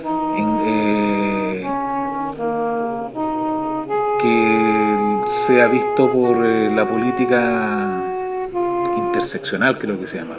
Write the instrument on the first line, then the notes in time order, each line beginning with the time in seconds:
saxophone
0.00 D#4
1.59 C#4
2.34 A#3
3.11 D#4
3.86 G#4
6.17 F#4
8.49 F4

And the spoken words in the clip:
en, eh, que se ha visto por eh, la política interseccional creo que se llama.